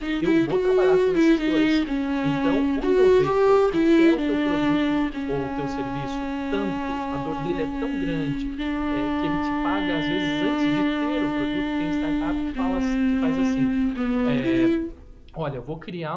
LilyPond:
\new Staff \with { instrumentName = "viola" } { \time 4/4 \tempo 4 = 129 dis'8 e'8 fis'4. e'8 dis'4 | cis'2 fis'4 g'4 | e'4 d'2 cis'4~ | cis'1~ |
cis'2~ cis'8 d'4.~ | d'1~ | d'2. c'4~ | c'2 b4 e'4 | }